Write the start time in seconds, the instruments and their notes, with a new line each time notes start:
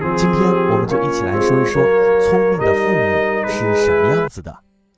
0.00 tuba F3, trombone C4, trumpet G#4, horn G#4
0.44 horn G4
0.87 tuba A#3, trombone C#4, horn F4, trumpet C#5
1.30 tuba G#3, trombone C4
1.72 tuba F#3, trombone A#3, horn A#4
2.57 tuba G3, trombone D#4, trumpet D#5
3.43 tuba G#3, horn G#4, trumpet B4
3.86 trombone E4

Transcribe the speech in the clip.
今天我们就一起来说一说聪明的父母是什么样子的，